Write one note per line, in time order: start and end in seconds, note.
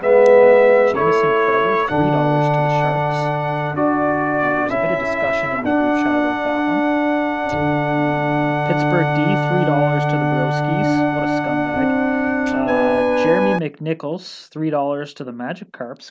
0.00 0.94 G#3
0.00 0.94 B3
0.00 0.95 B4
0.00 0.94 E5
0.94 1.88 A3
0.94 1.88 E4
0.94 12.66 A4
0.94 1.88 C#5
1.88 3.73 D3
1.88 3.75 D4
1.88 3.75 F#5
3.73 4.67 D4
3.73 4.69 F#4
3.73 4.69 D5
4.68 5.62 C#4
4.68 5.62 E4
4.68 5.63 E5
5.64 7.51 D4
5.64 13.59 D4
5.64 12.66 F#5
7.52 10.79 D3
10.79 11.73 D4
11.75 12.66 C4
12.66 13.59 B3
12.66 13.59 B4
12.66 13.59 G#5